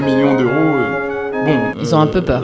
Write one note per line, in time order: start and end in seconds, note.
0.00 0.43 G#3
0.00 0.44 D#4
0.00 0.43 C5
0.00 0.22 G#5
0.23 0.45 F#5
0.43 0.87 C#3
0.43 1.31 C#4
0.43 1.73 G#4
0.43 1.09 F5
0.90 1.32 C#4
1.09 1.31 F#5
1.31 1.73 C4
1.31 1.73 D#4
1.31 1.73 G#5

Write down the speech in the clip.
millions d'euros. Bon, Ils ont un peu peur.